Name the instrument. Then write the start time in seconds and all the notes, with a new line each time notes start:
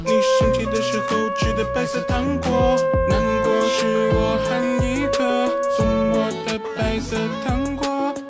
horn
0.05 C5
0.64 C#5
2.50 C5
4.99 C#5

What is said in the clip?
你生气的时候吃的白色糖果，难过时我喊一颗，送我的白色糖果。